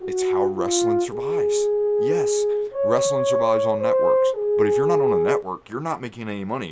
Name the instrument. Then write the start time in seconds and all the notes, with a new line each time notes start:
horn
0.00 F#4
0.54 F4
1.11 G#4
2.71 C#5
3.79 C5
4.33 G#4